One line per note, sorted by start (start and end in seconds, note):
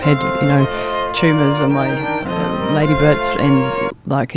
0.00 1.14 A3
0.00 0.57 C4
0.00 1.12 C5
0.00 0.57 F5
0.57 1.70 F4
0.57 1.13 D#5
1.13 1.69 A#3
1.13 2.25 A#4
1.13 1.69 D5
1.69 2.25 D#3
1.69 2.00 D#4
1.69 2.25 G5
2.00 2.23 D4
2.23 2.52 F3
2.23 2.79 C4
2.23 2.56 A4
2.23 2.82 D#5
2.52 2.80 G3
2.52 2.83 A#4
2.81 3.38 A3
2.81 3.91 F4
2.81 3.38 C5
2.81 3.38 F5
3.38 3.91 A#3
3.38 3.91 A#4
3.38 3.91 C#5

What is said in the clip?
had you know tumors in my uh, lady bits, and like